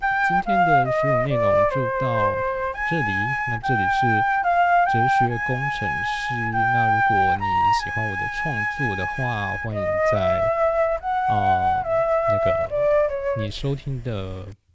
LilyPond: \new Staff \with { instrumentName = "flute" } { \time 4/4 \tempo 4 = 142 g''4 f''4 dis''4 d''4 | c''2~ c''8 gis''4.~ | gis''8 g''2 f''4 g''8~ | g''8 gis''2. g''8~ |
g''4. ais''4 gis''4.~ | gis''2. dis''4 | e''2 fis''2 | e''2 d''4 cis''4 | }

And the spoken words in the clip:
今天的所有内容就到这里。那这里是哲学工程师。那如果你喜欢我的创作的话，欢迎在啊那个你收听的